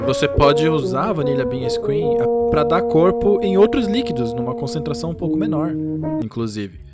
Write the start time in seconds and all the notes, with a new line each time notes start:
0.00 C#4
0.41 A#3
0.81 F#3
1.20 B3
1.62 A#3
1.82 G#3
2.01 A#3
5.21 D#3
6.03 D#4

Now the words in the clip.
você pode usar a Vanilla Bean Screen a- pra dar corpo em outros líquidos, numa concentração um pouco menor, inclusive.